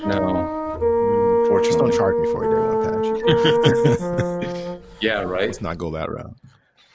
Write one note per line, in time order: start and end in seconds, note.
0.00 0.79 D#4
0.79 2.39 A#3
2.39 3.19 A3
3.21 3.98 A#3
3.98 4.78 F3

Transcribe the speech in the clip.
no. No, Mm. Just don't charge me for a day one patch. Yeah, right. Let's not go that route.